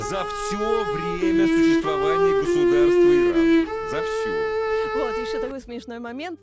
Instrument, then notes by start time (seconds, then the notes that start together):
viola
0.00 G#4
1.21 E4
1.83 G4
2.44 F4
3.33 E4
3.66 A4